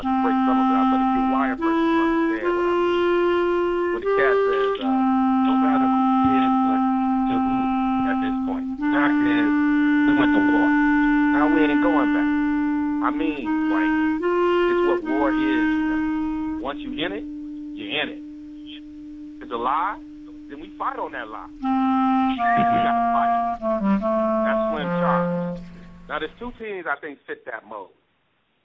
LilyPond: \new Staff \with { instrumentName = "clarinet" } { \time 4/4 \tempo 4 = 75 c'2 e'4 f'4~ | f'4 g'4 c'2~ | c'2. d'4~ | d'1~ |
d'8. dis'4 f'4 dis'4~ dis'16~ | dis'8. d'2.~ d'16~ | d'2. c'4 | ais4. a16 g16 a4 f4 | }